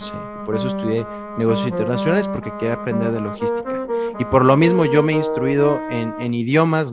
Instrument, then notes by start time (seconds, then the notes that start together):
bassoon
0.00 G#3
0.50 G3
0.95 G#3
1.46 G3
1.69 F3
1.92 G3
2.40 G#3
2.89 G3
3.13 G#3
3.39 A#3
3.64 C4
3.87 A#3
4.13 G#3
4.60 A#3
5.09 D#3
5.55 D#4